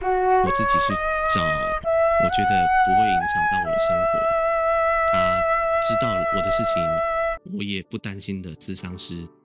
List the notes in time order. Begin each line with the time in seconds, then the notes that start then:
0.01 F#4
0.46 C#5
0.89 D#5
1.84 E5
2.29 F#5
3.19 G#5
3.64 E5